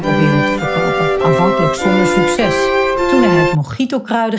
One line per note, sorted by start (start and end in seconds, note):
0.00 0.59 G3
0.00 0.61 D4
0.00 0.60 B4
0.00 0.57 G5
0.57 1.18 B3
0.57 1.80 G4
0.57 1.19 D5
0.57 1.17 F5
1.19 1.78 C4
1.19 1.78 C5
1.19 1.77 E5
1.77 2.36 D4
1.77 2.39 F4
1.77 2.38 B4
1.77 2.36 F5
2.36 2.95 E4
2.36 2.96 G4
2.36 3.55 C5
2.36 2.95 G5
2.96 3.55 F4
2.96 3.55 A5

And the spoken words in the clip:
probeerde te verkopen, aanvankelijk zonder succes. Toen hij het mojito-kruiden